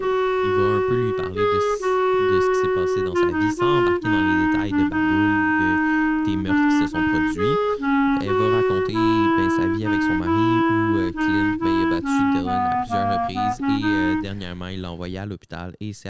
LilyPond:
\new Staff \with { instrumentName = "clarinet" } { \time 4/4 \tempo 4 = 135 fis'2. gis'4 | fis'2. f'8 dis'8 | f'4 dis'4. d'8 dis'4~ | dis'2~ dis'8 d'4 dis'8~ |
dis'8 gis'4 cis'4 fis'4. | e'2 dis'4 e'4~ | e'4 dis'4 e'4 cis'4 | b4 ais4 b8 cis'8 dis'4 | }